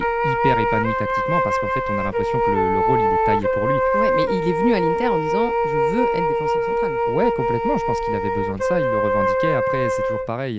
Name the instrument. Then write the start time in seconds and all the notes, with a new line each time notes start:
flute
0.00 A#4
0.83 C5
2.12 A#4
2.55 A4
3.43 C5
4.26 A#4
8.59 C5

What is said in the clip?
hyper épanoui tactiquement parce qu'en fait, on a l'impression que le, rôle, il est taillé pour lui. Ouais, mais il est venu à l'Inter en disant Je veux être défenseur central. Ouais, complètement. Je pense qu'il avait besoin de ça. Il le revendiquait. Après, c'est toujours pareil.